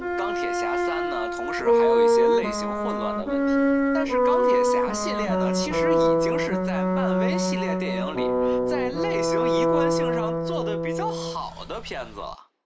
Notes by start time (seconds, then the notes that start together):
0.00 F4
1.64 A#3
2.41 G#3
3.25 C#4
4.08 B3
4.86 G#3
5.27 F#3
5.69 E3
6.49 F#3
8.13 B2
8.92 E3